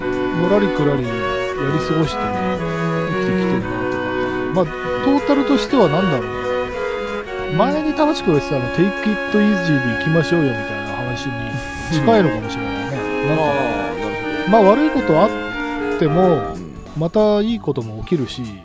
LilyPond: <<
  \new Staff \with { instrumentName = "oboe" } { \time 4/4 \tempo 4 = 116 b'2 cis''4 dis''4 | e''8 dis''8 cis''2 b'4~ | b'4 dis''4 f''4 fis''4 | dis''4 f''4 fis''4 gis''4~ |
gis''1~ | gis''1 | g''4 gis''2 g''4~ | g''4 f''2 dis''4 | }
  \new Staff \with { instrumentName = "violin" } { \time 4/4 fis'2 cis''4 b'4~ | b'2 ais'4 fis'4~ | fis'4 b'2 cis''4 | b'2 cis''2~ |
cis''1~ | cis''2. c''4 | ais'4 gis'4 ais'2 | c''2 ais'8 gis'8 g'4 | }
  \new Staff \with { instrumentName = "clarinet" } { \time 4/4 d'2 fis'2 | b4 gis'4 fis'8 e'8 dis'4~ | dis'4 fis'4 gis'4 fis'4~ | fis'4 gis'4 fis'4 f'4~ |
f'1~ | f'2. dis'4 | cis'4 dis'4 ais4 dis'4~ | dis'2 d'4 ais4 | }
  \new Staff \with { instrumentName = "cello" } { \time 4/4 b,4 b4 ais4 b8 ais8 | gis8 fis8 e4 fis4 b,4~ | b,4 b4 ais8 gis8 ais4 | b4 ais8 gis8 ais8 fis8 cis'4~ |
cis'1~ | cis'2. dis'4 | ais4 c'4 d'4 dis'8 d'8 | c'8 ais8 gis4 ais4 dis4 | }
>>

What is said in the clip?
あのらりくらりやり過ごして生きてきてんなって感じで。まあトータルとしてはなんだろうね。前に田淵君が言ってたあの「Take it easy で行きましょうよ」みたいな話に 近いのかもしれないね。なんかああなるほど、まあ悪いことあってもうん。またいいことも起きるし